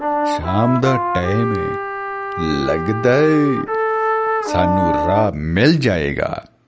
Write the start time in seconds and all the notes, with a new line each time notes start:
0.00 D4
0.44 E4
0.83 F4
1.23 G4
3.66 A4
4.46 D4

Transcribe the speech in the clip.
ਸ਼ਾਮ ਦਾ ਟਾਈਮ ਹੈ, ਲੱਗਦਾ ਹੈ ਸਾਨੂੰ ਰਾਹ ਮਿਲ ਜਾਏਗਾ।